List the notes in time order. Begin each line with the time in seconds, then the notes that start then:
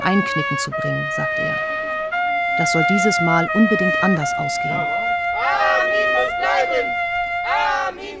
0.00 C#5
0.71 D#5
2.11 F5
3.48 D#5
4.20 F5
5.58 D#5
6.28 F5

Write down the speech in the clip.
Einknicken zu bringen, sagt er. Das soll dieses Mal unbedingt anders ausgehen. Armin muss bleiben! Armin